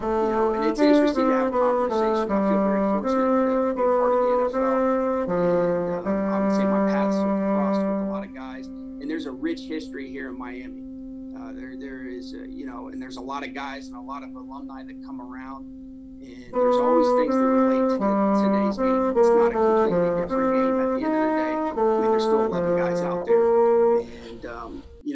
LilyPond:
\new Staff \with { instrumentName = "bassoon" } { \time 4/4 \tempo 4 = 80 a4 d'8 c'8 b8 a8 g4 | c'4 b4 c'4 f4 | g2. c'4~ | c'1~ |
c'1~ | c'2 b4 c'4 | g4 c'8 ais8 a8 f8 c'4 | dis'4 a4 f4 ais4 | }